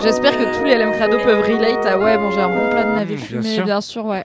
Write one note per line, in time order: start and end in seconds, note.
0.00 0.52 B3
0.00 1.01 D#4
0.00 1.02 F#4
0.00 2.00 D#5
0.54 1.00 A#3
1.00 2.00 G#3
1.00 1.51 G#4
1.00 1.51 B4
1.51 2.00 F#4
1.51 2.01 A#4
2.00 2.53 C#4
2.00 2.50 F4
2.00 2.99 G#4
2.00 2.99 F5
2.53 2.99 B3
2.53 2.99 D#4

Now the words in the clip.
J'espère que euh, tous les LM Crado peuvent relate à ouais, manger un bon plat de navet Mmh, fumé, bien sûr, ouais.